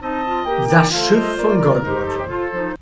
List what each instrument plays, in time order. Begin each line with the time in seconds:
0.00 bassoon C4, clarinet D#4, oboe D#5, flute A5
0.26 clarinet F4
0.44 bassoon A#3, clarinet G4, flute G5
0.67 clarinet D#4, oboe D5
0.89 bassoon A3, clarinet F4, oboe C5, flute F5
1.12 flute D#5
1.36 bassoon A#3, flute D5
1.58 oboe A#4
1.81 bassoon D#4, clarinet G4, flute C5
2.06 oboe A4
2.18 oboe G4
2.26 clarinet F4, bassoon F4, oboe A4
2.52 bassoon F3, clarinet D#4